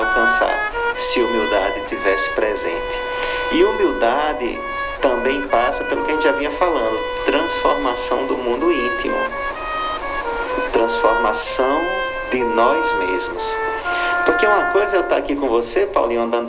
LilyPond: \new Staff \with { instrumentName = "oboe" } { \time 4/4 \tempo 4 = 126 fis'4 gis'8 ais'8 b'2 | cis''4 b'2.~ | b'4. cis''4 b'4 cis''8 | b'8 ais'4 b'2~ b'8~ |
b'2 cis''4 c''8 cis''8 | dis''4 cis''8 ais'8 b'8 ais'4. | c''2 ais'2 | a'4 f'2. | }